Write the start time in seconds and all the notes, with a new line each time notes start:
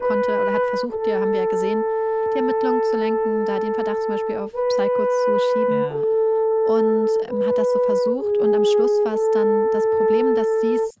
0.00 B4
0.90 A4
4.53 B4
5.91 A4
7.28 B4
8.19 G#4
9.09 A4